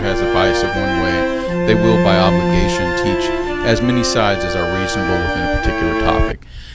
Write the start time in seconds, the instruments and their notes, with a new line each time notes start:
0.00 cello A#3, viola F4, violin D5 G5
0.74 cello C4, viola E4, violin C5
1.46 cello F3, viola F4, violin A5
2.72 cello F4
3.06 cello E4
3.46 cello D4, violin D5
3.81 cello C4
4.18 cello A#3, violin G5
4.92 viola E4
5.26 viola D4
5.61 cello A3, viola E4, violin C#5